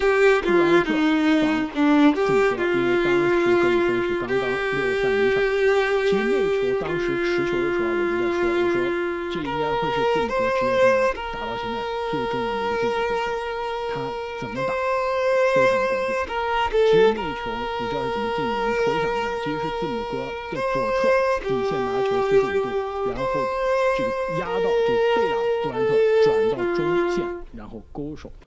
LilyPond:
\new Staff \with { instrumentName = "violin" } { \time 4/4 \tempo 4 = 70 g'8 f'8 dis'4 d'8 g'8 f'4~ | f'4 g'2. | f'2. ais'4 | c''4 ais'2.~ |
ais'4 c''2 ais'8 a'8 | ais'1 | c''4 g'2 c''4~ | c''8 ais'4. a'4 f'4 | }